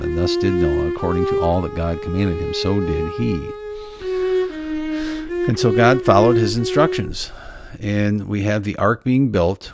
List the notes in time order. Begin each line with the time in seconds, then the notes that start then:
0.00 F4
0.98 G4
1.53 G#4
4.00 F#4
4.49 D#4
5.28 F4
5.54 F#4
6.02 F4
6.57 F#4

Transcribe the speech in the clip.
And thus did Noah, according to all that God commanded him, so did he. And so God followed his instructions. and we have the ark being built.